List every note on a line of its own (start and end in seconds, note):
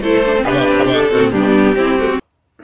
0.00 0.44 A3
0.00 0.24 E4
0.00 0.44 A4
0.00 0.43 C5
0.26 0.36 D4
0.36 0.46 C4
0.43 0.66 B3
0.43 1.09 D4
0.43 1.10 G4
0.43 0.87 B4
0.68 0.90 C4
0.91 1.11 D4
0.91 1.31 A4
1.09 1.31 C4
1.09 1.32 C4
1.09 1.31 F#4
1.31 1.75 G3
1.31 1.76 B3
1.31 1.75 D4
1.31 2.18 G4
1.75 2.19 C4
1.75 1.97 C4
1.75 1.99 E4
1.98 2.09 A3
1.98 2.20 F#4
2.11 2.20 C4